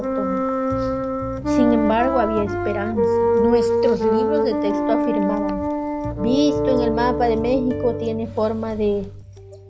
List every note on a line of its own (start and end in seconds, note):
0.00 1.41 C4
1.43 1.94 D4
1.96 2.45 E4
2.45 2.95 F4
2.95 3.97 A#3
3.97 4.48 A3
4.48 6.14 D4
6.14 8.19 D3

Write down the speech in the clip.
atómico. Sin embargo, había esperanza. Nuestros libros de texto afirmaban, visto en el mapa de México, tiene forma de